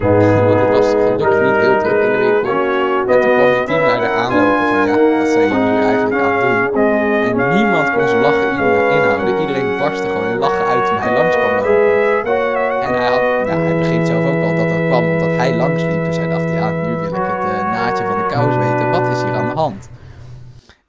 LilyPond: <<
  \new Staff \with { instrumentName = "trumpet" } { \time 4/4 \tempo 4 = 98 gis'2 ais'4 b'4 | cis''4 dis''4 e''8 fis''8 gis''4 | fis''2 f''4 dis''4 | f''4 fis''4 f''4 fis''4~ |
fis''4 cis''4 dis''4 e''4 | fis''8 e''16 fis''16 dis''4 e''2~ | e''1 | cis''2 b'2 | }
  \new Staff \with { instrumentName = "horn" } { \time 4/4 dis'2 ais'4. gis'8 | fis'2 b'8 ais'8 b'8 ais'8~ | ais'4 gis'2.~ | gis'4 ais'4 b'4 ais'8 gis'8 |
ais'2 b'2 | cis''4 b'2.~ | b'1~ | b'4 ais'4 fis'2 | }
  \new Staff \with { instrumentName = "trombone" } { \time 4/4 b2 dis'2 | cis'4 b4 e'4 f'4 | ais4 dis'4 cis'4 gis4 | cis'1~ |
cis'4 fis'2 gis'4 | fis'2 gis'2~ | gis'1 | fis'2 d'2 | }
  \new Staff \with { instrumentName = "tuba" } { \time 4/4 gis,4 gis4 g4 gis4 | ais4 b4 cis'4 d'4 | dis'4 c'4 cis'4 c'4 | cis'4 ais4 gis4 fis4~ |
fis2 b8 ais8 gis4 | ais4 b4 e2~ | e1 | fis2 b,2 | }
>>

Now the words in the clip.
Want het was gelukkig niet heel druk in de winkel. En toen kwam die teamleider aanlopen van, ja, wat zijn jullie hier eigenlijk aan het doen? En niemand kon zijn lachen inhouden. Iedereen barstte gewoon in lachen uit toen hij langs kwam lopen. En hij, had, nou, hij begreep zelf ook wel dat dat kwam omdat hij langs liep. Dus hij dacht, ja, nu wil ik het uh, naadje van de kous weten. Wat is hier aan de hand?